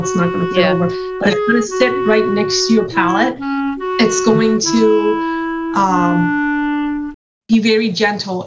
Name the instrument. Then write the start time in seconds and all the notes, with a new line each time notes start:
clarinet
0.00 F#4
1.26 G#4
1.67 F#4
2.90 E4
3.37 C#4
3.77 F#4
4.62 E4
5.87 D4